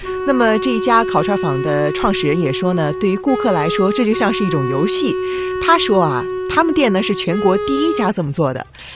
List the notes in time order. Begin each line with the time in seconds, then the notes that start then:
0.03 F#4
3.24 G#4
4.09 F#4
7.28 G#4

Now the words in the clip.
那么这一家烤串坊的创始人也说呢，对于顾客来说，这就像是一种游戏。他说啊，他们店呢是全国第一家这么做的。